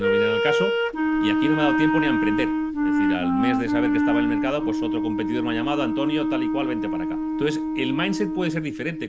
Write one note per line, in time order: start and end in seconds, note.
0.00 0.91 A#4
0.93 2.72 D#4
2.72 3.17 D4
3.17 3.62 C4
3.62 4.53 D4
4.53 9.07 D#4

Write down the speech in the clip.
no vienen al caso, y aquí no me ha dado tiempo ni a emprender. Es decir, al mes de saber que estaba en el mercado, pues otro competidor me ha llamado, Antonio, tal y cual, vente para acá. Entonces, el mindset puede ser diferente.